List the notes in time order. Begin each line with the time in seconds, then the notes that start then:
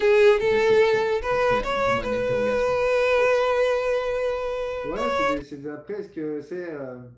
0.00 G#4
0.40 A4
1.22 B4
1.63 C#5
2.02 B4
4.96 C#5